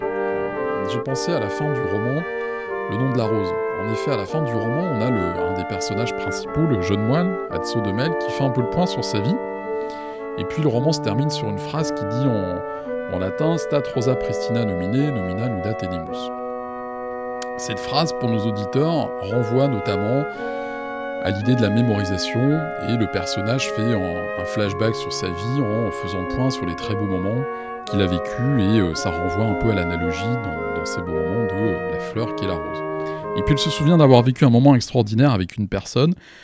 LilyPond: <<
  \new Staff \with { instrumentName = "trumpet" } { \time 4/4 \tempo 4 = 56 g'4 d''2 c''4 | d''8 e''8 f''4 e''4 d''4 | e''2 fis''2~ | fis''4 e''2 dis''4~ |
dis''2 f''4 fis''4 | gis''4 f''4 dis''4 cis''4~ | cis''2 dis''4 f''4~ | f''4 dis''4 cis''4 c''4 | }
  \new Staff \with { instrumentName = "horn" } { \time 4/4 d'4 g'4 ais'4 a'8 g'8 | f'8 g'8 a'4. g'8 f'4 | ais'4 a'2 d''4~ | d''2 cis''4 b'4~ |
b'2. cis''4 | dis''4. cis''4 c''8 gis'4~ | gis'4 ais'4 c''8 ais'8 gis'4 | ais'2 gis'8 g'8 gis'4 | }
  \new Staff \with { instrumentName = "trombone" } { \time 4/4 ais8 c'8 d'4 g'8 f'8 e'4 | d'2 cis'4 d'4~ | d'4. cis'8 d'4 a'4 | b'4 b4 fis'2~ |
fis'2 gis'4 cis'4 | gis'2~ gis'8. fis'16 f'4~ | f'4. fis'4. f'8 dis'8 | cis'8 c'8 ais4 dis'2 | }
  \new Staff \with { instrumentName = "tuba" } { \time 4/4 g8 a8 ais8 a8 ais8 g8 a4 | ais4 a8 g8 a4 ais8 a8 | g4 a4 d4 d'8 cis'8 | b8 a8 gis4 ais4 b4~ |
b2 ais8 gis8 ais4 | c'4 cis'4 gis4 cis4 | cis'8 c'8 ais4 gis4 cis'8 c'8 | ais8 gis8 g8 f8 dis4 gis4 | }
>>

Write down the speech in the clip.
euh, j'ai pensé à la fin du roman le nom de la rose. En effet, à la fin du roman, on a le, un des personnages principaux, le jeune moine, Atso de Mel, qui fait un peu le point sur sa vie. Et puis le roman se termine sur une phrase qui dit en, latin Stat rosa pristina nomine, nomina nuda tenemus. Cette phrase, pour nos auditeurs, renvoie notamment à l'idée de la mémorisation, et le personnage fait un flashback sur sa vie en faisant le point sur les très beaux moments qu'il a vécu, et euh, ça renvoie un peu à l'analogie dans, ces beaux moments de euh, la fleur qui est la rose. Et puis il se souvient d'avoir vécu un moment extraordinaire avec une personne